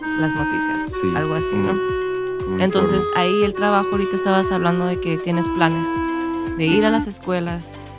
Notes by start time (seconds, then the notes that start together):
0.00 D#4
0.89 F#4
2.66 G#4
3.51 F#4
5.28 E4
6.62 D4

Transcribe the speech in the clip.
las noticias, sí. algo así, ¿Cómo, ¿no? cómo Entonces informa? ahí el trabajo, ahorita estabas hablando de que tienes planes de Sí. ir a las escuelas,